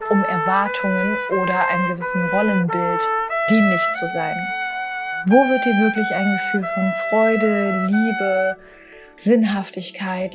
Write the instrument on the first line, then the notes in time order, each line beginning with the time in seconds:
trumpet
0.00 A4
0.64 B4
1.31 C5
2.00 B4
2.69 A4
3.29 E5
3.94 F#5
5.29 G5
5.94 F#5
6.61 E5
7.92 F#5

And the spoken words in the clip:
um Erwartungen oder einem gewissen Rollenbild dienlich zu sein? Wo wird dir wirklich ein Gefühl von Freude, Liebe, Sinnhaftigkeit,